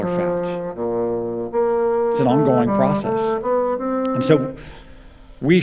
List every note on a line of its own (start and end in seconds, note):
0.00 0.74 F3
0.74 1.50 A#2
1.52 2.27 A#3
2.27 2.65 A3
2.65 3.02 G3
3.02 3.40 A3
3.41 3.77 B3
3.77 4.53 C4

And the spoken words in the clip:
are found. It's an ongoing process. And so we